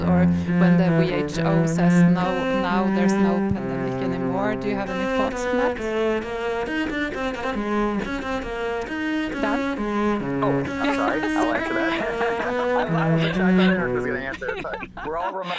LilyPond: \new Staff \with { instrumentName = "cello" } { \time 4/4 \tempo 4 = 135 f,4 f4 e8 d8 e4 | f4 c'4 g2 | c2. c'4 | b4 a4 ais4 dis'8 d'8 |
c'8 ais16 c'16 gis4 cis'8 c'8 ais4 | dis'4 cis'4 gis4 cis4 | cis'4 dis'4 e'4 ais4 | b4 e4 fis4 b,4 | }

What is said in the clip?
or when the WHO says, "No, now there's no pandemic anymore"? Do you have any thoughts on that? Dan? Oh, I'm sorry. I'll answer that. I was excited. I thought Erik was gonna answer it, but we're all remote.